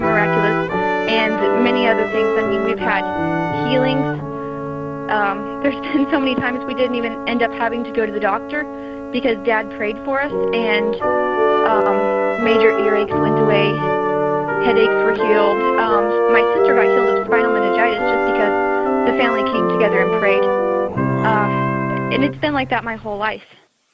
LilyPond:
<<
  \new Staff \with { instrumentName = "trumpet" } { \time 4/4 \tempo 4 = 86 b'4 d''4 e''2 | fis''2 e''2~ | e''1~ | e''2.~ e''8. d''16~ |
d''8. e''2 d''4~ d''16~ | d''8. ais'4 c''4 d''4 e''16~ | e''8. f''2~ f''16 e''4 | d''2 c''2 | }
  \new Staff \with { instrumentName = "horn" } { \time 4/4 g'4 a'4 b'4 a'4~ | a'1~ | a'1~ | a'2~ a'8. ais'4 fis'16~ |
fis'8. b'4 a'8 g'8 fis'4 a'16~ | a'8. g'4 f'2 g'16~ | g'8. f'4 g'2~ g'16 | a'4 g'8 f'8 e'2 | }
  \new Staff \with { instrumentName = "trombone" } { \time 4/4 e'4 d'2 cis'4 | d'2 cis'2~ | cis'1~ | cis'2.~ cis'8. d'16~ |
d'4.~ d'16 cis'4 a4 d'16~ | d'4~ d'16 dis'8 d'8 c'8 ais4~ ais16~ | ais8. c'4 d'4.~ d'16 c'8~ | c'8 b16 a16 b4 g2 | }
  \new Staff \with { instrumentName = "tuba" } { \time 4/4 e4 fis4 g4 a8 g8 | fis8 e8 d4 a2~ | a1~ | a2~ a8. fis4 b16~ |
b16 a8 g4 a4 d4 fis16~ | fis8. g4 a4 ais4 g16~ | g8. a4 b4~ b16 c'4 | f4 g4 c2 | }
>>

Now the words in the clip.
miraculous, and many other things. I mean, we've had healings. Um, there's been so many times we didn't even end up having to go to the doctor because Dad prayed for us, and um, major earaches went away. Headaches were healed. Um, my sister got healed of spinal meningitis just because the family came together and prayed. Oh my. Uh, and it's been like that my whole life.